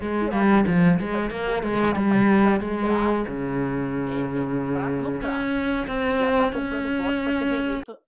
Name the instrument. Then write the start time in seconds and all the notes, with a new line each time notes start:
cello
0.00 G#3
0.32 G3
0.66 F3
0.99 G#3
1.30 A#3
1.62 G#3
1.96 G3
2.60 G#3
3.27 C#3
5.21 C#4
5.87 C4
6.52 C#4